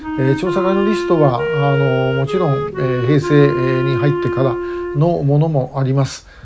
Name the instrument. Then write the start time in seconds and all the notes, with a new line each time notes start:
clarinet
0.00 D#4
0.42 F4
1.35 A#4
2.25 G#4
2.71 F#4
3.19 F4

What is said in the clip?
え、調査会のリストはあのもちろん、え、平成に入ってからのものもあります。